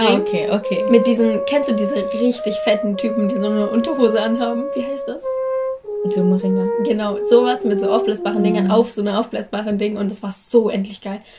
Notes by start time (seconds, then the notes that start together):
0.00 G#4
0.61 C5
1.17 C#5
2.35 D#5
2.93 C#5
5.22 C5
5.84 G#4
6.39 A#4
7.01 G#4
7.58 G4
8.17 F4